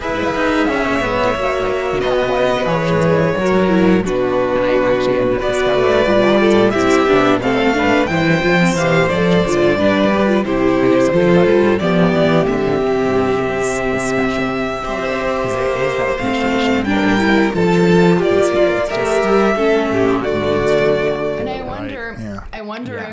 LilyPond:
<<
  \new Staff \with { instrumentName = "violin" } { \time 4/4 \tempo 4 = 89 e''2. dis''4 | cis''2 b'2 | d''2 e''4 f''4 | g''4 f''8 d''2 c''8~ |
c''4. d''4 e''4.~ | e''1 | f''4 g''4 a''4 d''4 | e''2 d''2 | }
  \new Staff \with { instrumentName = "violin" } { \time 4/4 b'4 cis''2 b'4~ | b'4 ais'4 fis'2 | b'4. a'8 g'4 a'8 b'8 | c''2~ c''8 b'4 g'8~ |
g'8 a'4 g'2~ g'8~ | g'2 c''2~ | c''4 ais'4 a'4 g'8 f'8 | ais'4 a'8 g'8 fis'2 | }
  \new Staff \with { instrumentName = "viola" } { \time 4/4 gis'2 fis'2 | gis'4 fis'8 e'8 d'2 | fis'4 f'4 e'8 d'8 c'8 d'8 | e'8 f'16 c'16 g'8 a'8 f'8 d'8 g'16 f'16 e'8~ |
e'8 f'4 b4 c'4.~ | c'2 g'2 | c'4 d'8 e'8 f'2 | g'4 cis'4 a2 | }
  \new Staff \with { instrumentName = "cello" } { \time 4/4 e'8 dis'8 cis'8 b8 ais4 b4 | e4 fis4 b,2 | b8 a8 g4 c'8 b8 a4 | e8 f8 e8 f8 d8 g4 c8~ |
c8 f8 g8 f8 e8 d8 c4~ | c2 c'4 ais4 | a4 g4 f4 ais4 | a8 g8 a4 d2 | }
>>